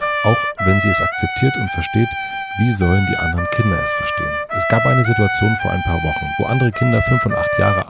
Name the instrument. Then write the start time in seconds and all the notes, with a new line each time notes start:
trumpet
0.00 D5
0.57 E5
1.12 F#5
1.66 G5
2.80 F#5
3.36 D5
4.49 E5
5.04 F#5
5.59 G5
6.72 E5
7.29 D5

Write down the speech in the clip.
auch wenn sie es akzeptiert und versteht, wie sollen die anderen Kinder es verstehen. Es gab eine Situation vor ein paar Wochen, wo andere Kinder fünf und acht Jahre